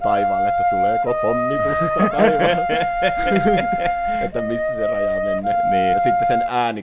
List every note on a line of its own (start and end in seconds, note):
0.00 1.06 F5
1.06 2.10 D#5
2.10 4.28 F5
4.31 5.40 D#5
5.41 6.50 F5